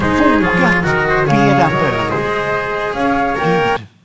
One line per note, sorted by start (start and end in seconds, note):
0.00 0.41 G#3
0.00 0.42 D#4
0.00 0.85 G#4
0.00 0.40 C5
0.40 0.84 F3
0.40 0.83 F4
0.40 0.82 C#5
0.83 1.26 D#3
0.83 1.25 F#4
0.83 1.06 A#4
0.83 1.26 D#5
1.09 1.27 C5
1.26 1.68 C#3
1.26 1.68 G#4
1.26 2.10 C#5
1.26 1.69 F5
1.68 2.11 F#3
1.68 2.09 A#4
1.68 2.94 D#5
2.09 2.93 G#3
2.09 3.35 G#4
2.09 2.95 C5
2.93 3.36 C#4
2.93 3.77 C#5
2.93 3.36 F5
3.36 3.77 A#3
3.36 3.77 A#4
3.36 3.77 G5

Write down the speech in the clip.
vågat be den bönen? Gud,